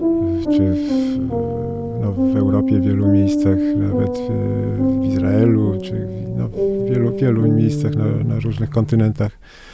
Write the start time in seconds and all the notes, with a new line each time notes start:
0.00 E4
0.45 D4
0.88 C4
1.29 A#3
2.16 C4
3.02 D4
3.91 B3
4.77 C4
5.62 F#3
6.55 G3
7.37 D3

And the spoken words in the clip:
czy w, no, w Europie, w wielu miejscach, nawet w, Izraelu, czy no, w wielu, wielu miejscach na, na różnych kontynentach